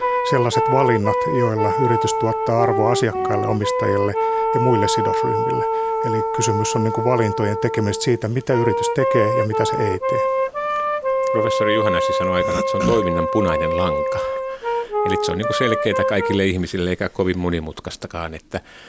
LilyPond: \new Staff \with { instrumentName = "saxophone" } { \time 4/4 \tempo 4 = 117 b'4 a'4 b'4 a'4~ | a'4 g'4 fis'4 b'4 | a'1~ | a'1~ |
a'8 ais'4 c''4 a'4 c''8~ | c''8 d''4 c''2~ c''8~ | c''1~ | c''8 ais'8 gis'4 d''4 c''8 ais'8 | }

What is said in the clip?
sellaiset valinnat, joilla yritys tuottaa arvoa asiakkaille, omistajille ja muille sidosryhmille. Eli kysymys on niin valintojen tekemisestä siitä, mitä yritys tekee ja mitä se ei tee. Professori Juhanasi sanoi aikana, että se on toiminnan punainen lanka. Eli se on niin selkeää kaikille ihmisille eikä kovin monimutkaistakaan, että,